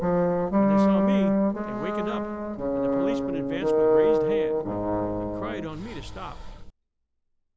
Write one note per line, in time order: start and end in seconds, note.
0.00 0.50 F3
0.50 1.53 G3
1.53 2.56 G#3
2.57 3.60 C#3
3.60 4.63 D#3
4.64 5.67 G#2